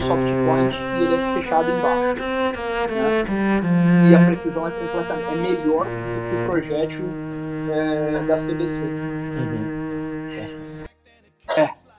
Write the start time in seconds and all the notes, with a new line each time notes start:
0.00 C3
0.72 C4
1.44 B3
2.18 C4
2.54 A#3
2.88 A3
3.28 G3
3.62 F3
4.33 A#3
5.78 A#2
6.52 D#3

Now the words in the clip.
soft point e ele é fechado embaixo, né? E a precisão é completamente é melhor do que o projétil é, da CBC. Uhum. É,